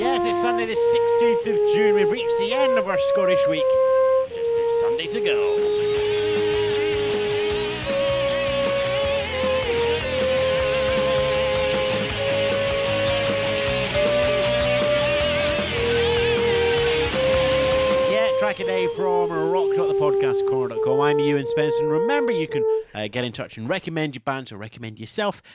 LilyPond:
\new Staff \with { instrumentName = "horn" } { \time 4/4 \tempo 4 = 84 f'4 ais'4 gis'4 ais'8 c''8 | cis''4 c''4 ais'4 gis'4~ | gis'2. cis''4~ | cis''4 c''8 ais'8 c''2~ |
c''4 cis''2~ cis''8 d''8~ | d''2 ais'2 | c''2 ais'8 gis'8 g'4~ | g'4 a'4 ais'4. a'8 | }